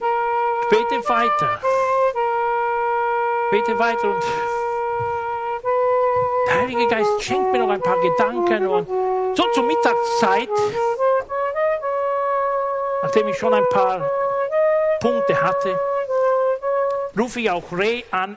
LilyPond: \new Staff \with { instrumentName = "saxophone" } { \time 4/4 \tempo 4 = 112 ais'2 d''4 c''4 | ais'1~ | ais'2~ ais'8 b'4.~ | b'8 ais'8 gis'8 fis'4 b'4 f'8 |
fis'16 gis'16 fis'4 ais'2 gis'8 | ais'8 c''8 cis''8 dis''8 cis''2~ | cis''4 b'4 cis''4 dis''4 | cis''2 c''4 cis''4 | }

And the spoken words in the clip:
Ich bete weiter. Ich bete weiter und der Heilige Geist schenkt mir noch ein paar Gedanken und so zur Mittagszeit, nachdem ich schon ein paar Punkte hatte, rufe ich auch Ray an.